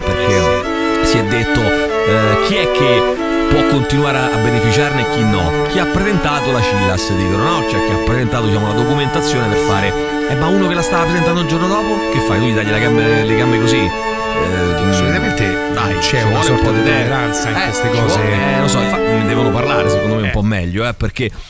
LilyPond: <<
  \new Staff \with { instrumentName = "violin" } { \time 4/4 \tempo 4 = 95 d''4 e''4 fis''4 e''4 | d''4 e''4 fis''2~ | fis''2 gis''4 a''4~ | a''4 fis''2.~ |
fis''4 gis''4 a''2 | fis''8 g''8 a''2 fis''4~ | fis''4 a''4. g''8 fis''4~ | fis''4 e''2 d''4 | }
  \new Staff \with { instrumentName = "violin" } { \time 4/4 b'4 a'4. d''8 cis''4 | b'4 a'2.~ | a'2 b'4 cis''4~ | cis''4 a'2.~ |
a'4 b'4 cis''2 | a'2 cis''4 d''4 | a'1 | b'2 a'8 g'8 fis'4 | }
  \new Staff \with { instrumentName = "viola" } { \time 4/4 fis'4 e'4 d'8 a'4 g'8 | fis'4 e'4 d'2~ | d'2. e'4~ | e'4 d'2.~ |
d'2 e'2 | d'4 e'4 a'2 | d'2 e'4 d'4~ | d'2 cis'4 a4 | }
  \new Staff \with { instrumentName = "cello" } { \time 4/4 b4 cis'4 d'4 a4 | b4 cis'4 d'2 | d4 d'8 cis'8 b4 a4~ | a4 d2. |
d'4 b4 a2 | d4 cis'4 a4 d'4~ | d'2 cis'4 d'8 cis'8 | b8 a8 g4 a4 d4 | }
>>